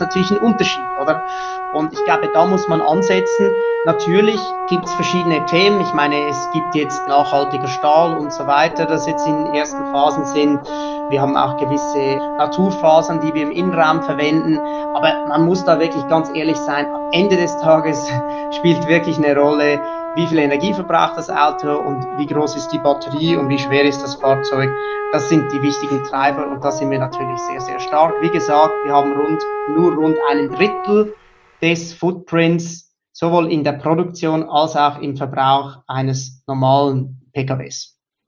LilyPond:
\new Staff \with { instrumentName = "trombone" } { \time 4/4 \tempo 4 = 62 fis'2 gis'4 ais'4 | gis'8 fis'8 f'2 fis'4~ | fis'8 e'8 d'4 cis'4 d'4~ | d'2 cis'4 d'4 |
cis'4 d'2. | e'4 d'8 e'8 fis'4 e'4 | cis'4 gis'2 cis'8 dis'8 | f'8 fis'8 gis'2 ais'8 fis'8 | }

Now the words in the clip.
natürlich einen Unterschied, oder? Und ich glaube, da muss man ansetzen. Natürlich gibt es verschiedene Themen. Ich meine, es gibt jetzt nachhaltiger Stahl und so weiter, das jetzt in ersten Phasen sind. Wir haben auch gewisse Naturfasern, die wir im Innenraum verwenden. Aber man muss da wirklich ganz ehrlich sein. Am Ende des Tages spielt wirklich eine Rolle, wie viel Energie verbraucht das Auto und wie groß ist die Batterie und wie schwer ist das Fahrzeug. Das sind die wichtigen Treiber und da sind wir natürlich sehr, sehr stark. Wie gesagt, wir haben rund, nur rund einen Drittel des Footprints sowohl in der Produktion als auch im Verbrauch eines normalen PKWs.